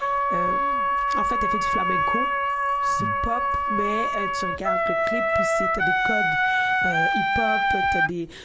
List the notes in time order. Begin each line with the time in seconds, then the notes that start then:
0.00 C#5
4.64 E5
5.78 F#5
6.92 G5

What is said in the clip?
Euh, en fait elle fait du flamenco c'est pop mais euh, tu regardes le clip puis c'est t'as des codes euh, hip hop t'as des